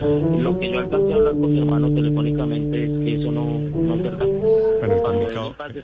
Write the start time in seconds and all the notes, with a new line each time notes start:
0.00 D3
0.20 E3
0.45 F#3
0.91 G3
1.12 A3
1.30 D3
3.74 E3
3.96 F#3
4.19 G3
4.40 A3
4.86 A#3